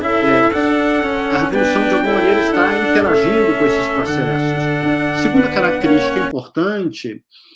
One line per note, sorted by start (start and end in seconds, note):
0.00 0.50 C#4
0.00 0.51 E4
0.00 1.50 A4
0.00 0.52 E5
0.52 1.03 D4
0.52 1.01 D4
0.52 1.53 F#5
1.01 1.51 C#4
1.01 1.53 C#4
1.50 2.01 B3
1.50 2.04 D4
1.50 2.01 B4
1.50 2.51 G5
2.01 2.51 C#4
2.01 2.55 E4
2.01 5.31 A4
2.51 3.02 D4
2.51 3.05 D4
2.51 3.02 F#5
3.05 4.05 A3
3.05 4.04 C#4
3.05 4.06 E5
4.04 4.81 D3
4.04 5.81 D4
4.04 6.31 F#5
4.82 5.33 D4
5.32 5.83 B3
5.32 5.81 B4
5.81 6.31 A#3
5.81 6.31 C#4
5.81 6.31 C#5